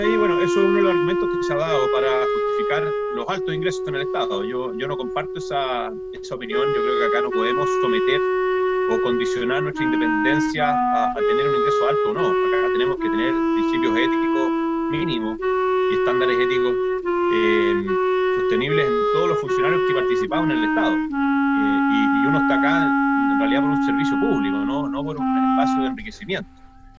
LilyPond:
\new Staff \with { instrumentName = "clarinet" } { \time 4/4 \tempo 4 = 74 f'2 gis'2 | fis'1 | gis'4 fis'2. | dis'4 b8. gis'4~ gis'16 fis'4 |
e'2. fis'4~ | fis'4 f'4 fis'4 gis'4 | fis'4 dis'4 cis'2~ | cis'2. c'4 | }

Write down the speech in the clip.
ahí, bueno, eso es uno de los argumentos que se ha dado para justificar los altos ingresos en el Estado. Yo, yo no comparto esa, esa opinión. Yo creo que acá no podemos someter o condicionar nuestra independencia a, tener un ingreso alto o no. Acá tenemos que tener principios éticos mínimos y estándares éticos eh, sostenibles en todos los funcionarios que participaban en el Estado. Eh, y, y, uno está acá en realidad por un servicio público, no, no por un espacio de enriquecimiento.